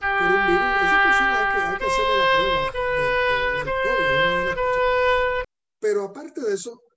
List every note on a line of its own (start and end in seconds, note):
0.01 1.79 G4
1.79 2.70 C5
2.74 3.64 B4
3.66 4.56 C5
4.56 5.45 B4